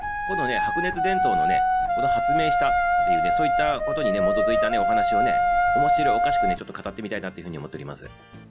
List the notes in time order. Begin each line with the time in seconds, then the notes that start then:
0.00 G#5
0.95 F#5
1.87 F5
3.76 D#5
4.68 F5